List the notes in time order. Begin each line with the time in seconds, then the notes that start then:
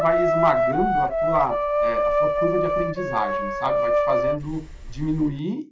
0.00 E5
0.72 F#5
1.09 E5
1.48 D5
2.94 C#5
3.66 D5